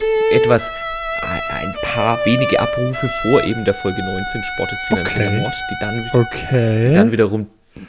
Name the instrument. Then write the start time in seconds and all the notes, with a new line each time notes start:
violin
0.00 A4
0.58 E5
1.75 D5
2.93 E5
3.48 F#5